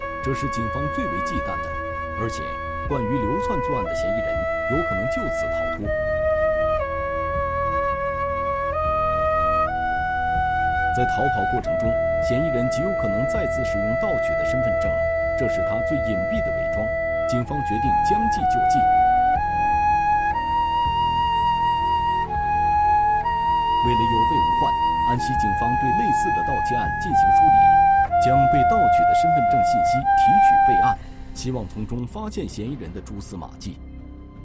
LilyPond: \new Staff \with { instrumentName = "flute" } { \time 4/4 \tempo 4 = 62 cis''2. b'4 | e''2 dis''4 cis''4~ | cis''4 dis''4 fis''2 | e''1~ |
e''2 gis''4 fis''4 | gis''4 ais''2 gis''4 | ais''2 gis''2 | g''4 f''2 g''4 | }